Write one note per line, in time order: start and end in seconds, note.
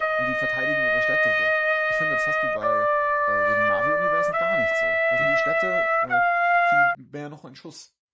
0.00 2.59 D#5
2.62 4.32 D5
4.32 6.06 E5
6.09 6.95 F5